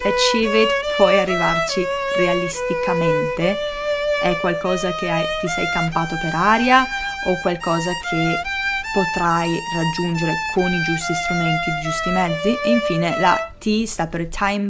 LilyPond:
\new Staff \with { instrumentName = "violin" } { \time 4/4 \tempo 4 = 142 b'4 cis''4 d''4 e''4 | cis''2 b'2 | d''2. dis''4~ | dis''4 f''4 g''2~ |
g''2 ais''4 f''4 | g''4 a''4 ais''2 | a''4 g''4 f''2 | e''4 d''2 e''4 | }